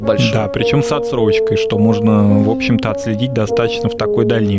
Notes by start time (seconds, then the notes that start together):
0.02 C#4
0.58 A#3
1.16 A3
1.71 A#3
2.28 C4
2.84 C#4
3.47 A#3
3.98 G#3